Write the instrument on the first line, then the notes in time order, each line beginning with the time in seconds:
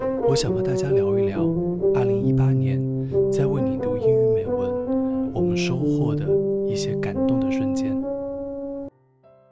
tuba
0.00 C4
0.21 A#3
0.47 F#3
0.88 G3
1.35 E3
1.55 F3
1.81 G3
2.21 C3
3.12 G3
3.56 C4
3.79 B3
4.00 A3
4.46 B3
4.86 C4
5.36 F3
5.78 D3
6.25 G3
7.14 C4
8.01 C#4